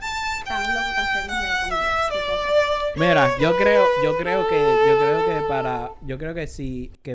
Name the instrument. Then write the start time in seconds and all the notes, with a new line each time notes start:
violin
0.00 A5
0.45 G5
1.28 F#5
1.70 E5
2.10 D5
2.97 C#5
3.39 B4
4.23 A4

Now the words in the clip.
tan loco que hacemos de comida, de cosas. Mira, yo creo, yo creo que, yo creo que para, yo creo que sí, que,